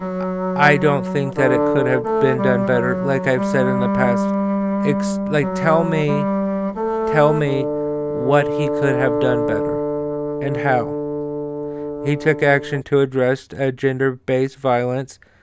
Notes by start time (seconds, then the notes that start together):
0.00 F#3
1.34 D3
2.03 A3
2.36 G3
2.70 F#3
3.35 G3
5.41 F#3
6.06 G3
6.74 A3
7.42 D3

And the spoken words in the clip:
I don't think that it could have been done better. Like I've said in the past, ex- like tell me, tell me what he could have done better, and how. He took action to address uh, gender-based violence.